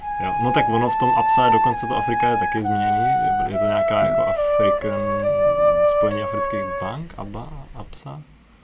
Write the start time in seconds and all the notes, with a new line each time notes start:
0.00 G#5
0.85 A5
1.72 G#5
2.62 F#5
3.51 E5
4.36 D5
4.80 C#5
5.23 D5
6.09 C#5